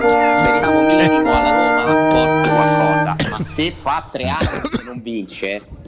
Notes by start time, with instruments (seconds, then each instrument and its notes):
0.00 tuba A#3, trombone D4, horn A#4, trumpet F5
0.62 trombone D#4, tuba D#4, trumpet G5
1.23 tuba A#3, trombone D4, trumpet F5
1.84 tuba D#3, trombone D#4, trumpet G5
2.48 trombone D4